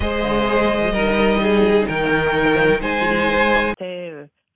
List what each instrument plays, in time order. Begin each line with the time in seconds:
0.00 cello G#3, viola G#4, violin C5 D#5
0.92 cello G3, viola D#4, violin A#4
1.42 violin G#4
1.87 cello D#3, violin A#4 G5
2.80 cello G#3, violin C5 G#5